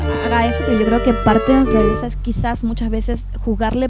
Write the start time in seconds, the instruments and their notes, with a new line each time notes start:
0.00 tuba D4, viola A4, violin D5, oboe F5
0.22 tuba C4
0.41 tuba A#3, viola A#4, oboe G5
0.60 tuba A3, oboe F5
0.81 tuba G3, oboe E5
1.23 tuba A3, viola A4, violin C#5
1.43 viola G4
1.62 tuba D3, viola F#4, violin A4, oboe D5